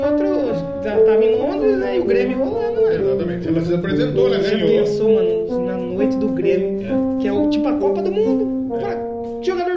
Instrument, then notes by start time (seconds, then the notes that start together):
tuba
0.02 D4
0.46 C#4
0.93 A3
1.39 D4
1.60 C4
1.80 B3
2.05 G3
2.27 C4
2.52 A#3
2.74 A3
2.98 G3
3.20 F3
3.44 E3
3.65 F3
3.88 D3
4.13 G3
4.59 G#3
5.03 A3
5.49 B3
5.97 C4
6.41 G3
6.88 C4
7.35 D4
7.79 G3
8.24 C4
8.69 A#3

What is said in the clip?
outro. Ela tava em Londres, né? E o Grêmio rolando, né? Exatamente. Ela se apresentou, ela Já ganhou. pensou, mano, na noite do Grêmio, É. que é o tipo a Copa do Mundo. Pra jogador